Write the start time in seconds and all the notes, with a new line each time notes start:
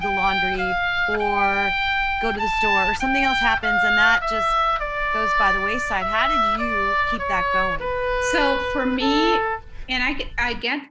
0.00 G5
0.58 F5
1.19 G5
2.38 A5
2.99 G5
3.62 F5
4.20 E5
4.79 D5
6.00 E5
6.58 D5
7.18 C#5
7.79 B4
9.00 A4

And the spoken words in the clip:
the laundry or go to the store or something else happens and that just goes by the wayside. How did you keep that going? So for me, and I I get